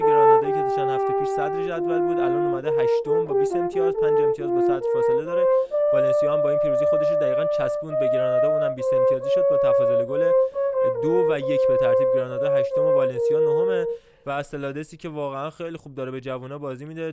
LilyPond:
\new Staff \with { instrumentName = "horn" } { \time 4/4 \tempo 4 = 137 a'4 g'2. | f'2 ais'4 a'8 g'8 | f'8 g'8 a'4 f'4 ais'4 | c''4 d''2.~ |
d''2 dis''2 | c''4 cis''2 c''4 | cis''8 c''8 ais'4 c''2 | cis''4 c''4 ais'2 | }